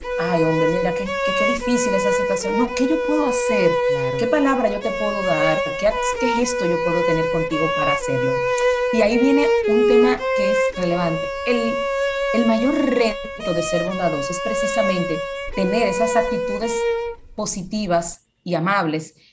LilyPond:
\new Staff \with { instrumentName = "violin" } { \time 4/4 \tempo 4 = 112 b'2 cis''4 b'4~ | b'8 ais'8 b'2.~ | b'4 cis''2 b'8 ais'8 | b'2 cis''4 b'4~ |
b'4 ais'4 gis'4 c''4 | cis''1~ | cis''4 dis''4 cis''2~ | cis''4 b'2 ais'4 | }